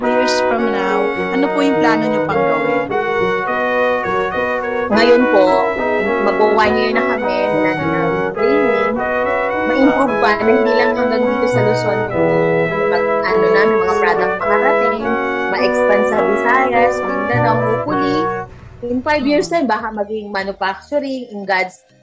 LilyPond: <<
  \new Staff \with { instrumentName = "trumpet" } { \time 4/4 \tempo 4 = 104 b'4 fis''2. | f''4 fis''4 dis''4 cis''8 dis''8 | cis''8 b'4 e''2 dis''8 | e''8 fis''2 e''4 dis''8 |
e''8 fis''4 gis''8 fis''8 a''8 fis''4~ | fis''4 e''2 cis''4~ | cis''8 d''8 e''4 fis''4 d''4 | e''4 d''2 cis''4 | }
  \new Staff \with { instrumentName = "horn" } { \time 4/4 fis'4. gis'8 ais'4. b'8 | cis''8 b'8 ais'4 b'4 ais'8 b'8 | ais'8 b'4 ais'8 gis'8 fis'4.~ | fis'8 b'4 ais'4 b'4.~ |
b'2 cis''4 b'4~ | b'8 a'8 gis'4 b'4 a'4~ | a'4 b'4 fis'2~ | fis'2 b'4 ais'4 | }
  \new Staff \with { instrumentName = "trombone" } { \time 4/4 dis'4 cis'4. dis'4. | cis'4 fis'2.~ | fis'8 gis'8 fis'8 e'8 dis'8 cis'4 b8 | cis'8 dis'4 cis'4 gis'4 fis'8~ |
fis'4 dis'8 e'2 cis'8 | dis'4 b4 e'2 | fis'4 e'4 cis'4 b4 | cis'4 b8 cis'8 d'8 e'8 fis'4 | }
  \new Staff \with { instrumentName = "tuba" } { \time 4/4 b4 ais4 fis4 dis4 | ais4 gis8 fis8 b4 fis8 b8~ | b8 e'8 dis'8 cis'8 b8 ais4 b8~ | b4 dis8 e8 fis8 gis8 ais8 b8 |
cis'8 dis'8 b8 gis8 a4 b4 | b,4 e4 gis4 a4 | gis8 fis8 gis4 ais4 b4 | ais4 b4 b,4 fis4 | }
>>